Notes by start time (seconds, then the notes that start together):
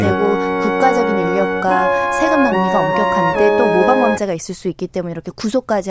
0.00 F#3 C#4 A#4 F#5
1.66 C#4 F4 C#5 G#5
2.48 F#3 F#4 A#5
2.92 F4
3.32 G#3 D#4 G#5
3.76 C5